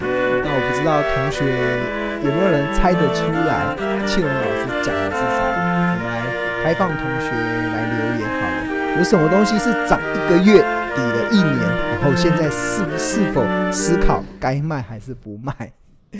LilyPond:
<<
  \new Staff \with { instrumentName = "clarinet" } { \time 4/4 \tempo 4 = 135 b'4 d''4 e''4 d''4~ | d''4 cis''4. d''4 f''8~ | f''8 e''8 d''8 c''4 d''8 e''8 f''8~ | f''4. d''2 g''8~ |
g''2~ g''8 gis''4 g''8~ | g''8 f''2 dis''4 f''8~ | f''8 d''4 dis''8 d''4 c''4 | ais'4 c''4 d''4 ais'4 | }
  \new Staff \with { instrumentName = "trumpet" } { \time 4/4 fis'4 b'4 cis''4 b'4~ | b'4 a'2.~ | a'8 g'8 ais'8 a'8 g'8 f'8 g'8 a'8~ | a'4. ais'2~ ais'8~ |
ais'2~ ais'8 c''4 g'8~ | g'8 c''4 ais'2 c''8~ | c''8 ais'2~ ais'8 a'4 | f'4 fis'8 g'8 a'4 g'4 | }
  \new Staff \with { instrumentName = "cello" } { \time 4/4 d'4 fis'4 g'4 fis'4 | e'2~ e'8 a4 d'8 | c'8 ais8 d'8 f'8 e'8 d'4 c'8~ | c'8 f'2. dis'8~ |
dis'1~ | dis'4. d'4 g'4 f'8~ | f'4. dis'8 f'4. dis'8 | d'4 dis'4 d'2 | }
  \new Staff \with { instrumentName = "cello" } { \time 4/4 b,4 b4 ais4 b8 a8 | gis4 a4 g8 f8 e8 d8~ | d8 g4 a4 ais4 a8~ | a8 f4 ais4 ais,4 dis8~ |
dis8 dis'4 d'4 c'4 ais8~ | ais8 gis4 ais4 dis4 a8~ | a8 ais8 gis8 g8 f8 dis8 f4 | ais,4 a8 g8 fis4 g4 | }
>>